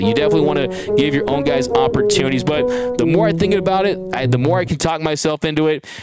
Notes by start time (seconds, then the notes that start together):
0.01 A#3
0.19 G#3
0.39 F#3
0.86 G#3
1.30 C#4
1.46 B3
1.70 A#3
1.92 G#3
2.12 F#3
2.55 B3
2.98 E3
3.41 F#3
4.22 B2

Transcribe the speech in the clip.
You definitely want to give your own guys opportunities. But the more I think about it, I, the more I can talk myself into it.